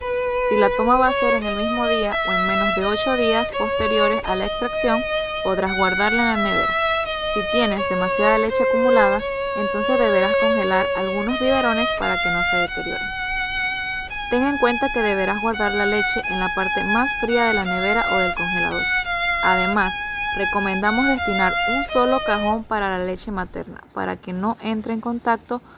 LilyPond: \new Staff \with { instrumentName = "violin" } { \time 4/4 \tempo 4 = 85 b'4. cis''8 dis''4 e''4 | dis''4 cis''4 dis''2 | fis''4 e''4 dis''4 cis''4 | c''4 cis''2. |
dis''4 f''4 fis''2 | gis''2 fis''4 gis''4~ | gis''8 fis''8 f''4 gis''8 fis''8 f''4 | gis''4. fis''8 f''4 dis''4 | }